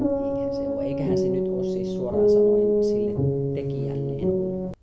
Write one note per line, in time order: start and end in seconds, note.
0.00 1.05 C#4
1.05 2.10 F#3
2.11 3.16 G#3
3.17 4.21 C#3
4.21 4.74 F#3